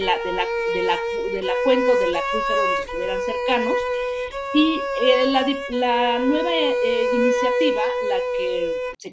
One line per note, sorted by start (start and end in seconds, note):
0.00 1.41 A#4
1.42 2.12 B4
2.12 2.84 C#5
2.87 4.30 B4
4.31 5.71 C#5
5.71 8.93 B4